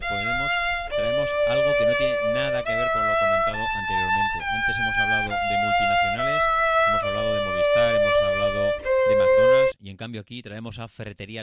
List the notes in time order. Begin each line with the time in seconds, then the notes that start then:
0.01 F5
0.91 D5
2.65 E5
3.53 A5
4.40 G5
5.29 F5
6.17 E5
7.02 D5
8.84 C5